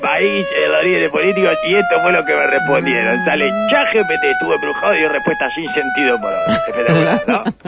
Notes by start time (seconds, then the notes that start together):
0.00 C#5
1.15 D#5
1.71 F5
2.23 F#5
2.81 G#5
3.38 E5
3.95 F#5
4.49 G#5
5.65 F#5
6.20 E5
6.69 D5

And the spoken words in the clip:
país, eh, los líderes políticos, y esto fue lo que me respondieron. Sale, ChatGPT estuvo embrujado y dio respuestas sin sentido por horas. Espectacular, ¿no?